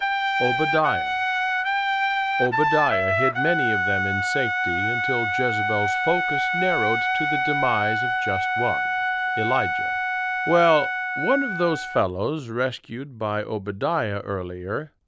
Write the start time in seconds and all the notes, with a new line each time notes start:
0.00 G5
0.83 F#5
1.64 G5
2.51 A5
2.90 E5
3.34 F#5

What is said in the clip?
Obadiah. Obadiah hid many of them in safety until Jezebel's focus narrowed to the demise of just one, Elijah. Well, one of those fellows rescued by Obadiah earlier,